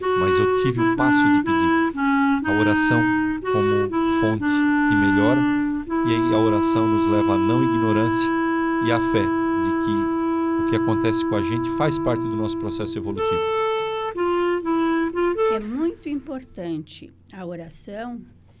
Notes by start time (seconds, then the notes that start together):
0.00 F#4
0.75 E4
0.96 D4
1.43 E4
1.93 C#4
2.41 D#4
3.42 F#4
3.88 E4
4.38 D4
5.86 E4
13.16 A4
14.14 F4
14.62 E4
15.12 F4
15.35 A4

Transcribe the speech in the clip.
Mas eu tive o passo de pedir. A oração como fonte de melhora, e aí a oração nos leva à não ignorância e à fé de que o que acontece com a gente faz parte do nosso processo evolutivo. É muito importante a oração,